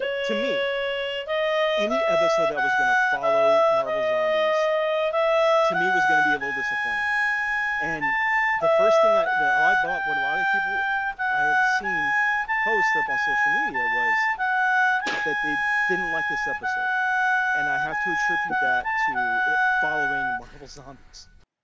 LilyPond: \new Staff \with { instrumentName = "clarinet" } { \time 4/4 \tempo 4 = 94 cis''2 dis''4 e''4 | fis''4 e''4 dis''2 | e''4 fis''4 gis''2~ | gis''8 a''4 e''4 fis''4 g''8~ |
g''4. fis''4 gis''4 a''8~ | a''8 gis''4 a''4 fis''4 gis''8~ | gis''2 fis''2 | gis''4 fis''8 a''8 fis''2 | }